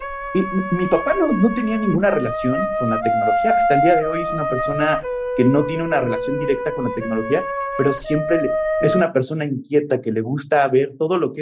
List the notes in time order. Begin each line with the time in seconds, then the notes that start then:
0.00 C#5
2.01 D#5
3.01 F5
4.00 D#5
5.02 B4
6.99 C#5
8.04 D#5